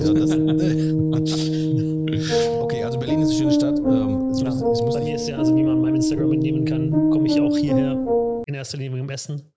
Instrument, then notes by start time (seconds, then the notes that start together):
tuba
0.00 D#3
2.29 A#3
3.07 D#4
3.43 D4
3.84 C4
4.60 A#3
5.37 D#4
6.15 D#3
6.92 D#4
7.28 D4
7.68 C4
8.06 A#3